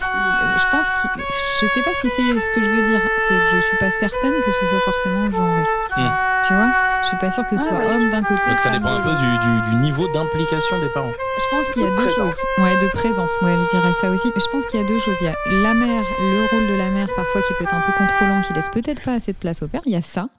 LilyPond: \new Staff \with { instrumentName = "oboe" } { \time 4/4 \tempo 4 = 102 fis'2 cis''4. b'8 | a'2. b'4~ | b'4 a'4 fis'2~ | fis'4 a'4 g'4 f'4~ |
f'4 ais'2 c''4 | b'4 c''4 ais'2~ | ais'4 c''4 d''4 c''4~ | c''4 b'4 g'2 | }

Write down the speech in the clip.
euh, je pense que je sais pas si c'est ce que je veux dire. C'est que je suis pas certaine que ce soit forcément genré. Tu vois? Je suis pas sûre que ce soit homme d'un côté. Donc ça dépend un peu du, du, du niveau d'implication des parents. Je pense qu'il y a deux choses. Ouais, de présence. Ouais, je dirais ça aussi. Mais je pense qu'il y a deux choses. Il y a la mère, le rôle de la mère parfois qui peut être un peu contrôlant, qui laisse peut-être pas assez de place au père. Il y a ça.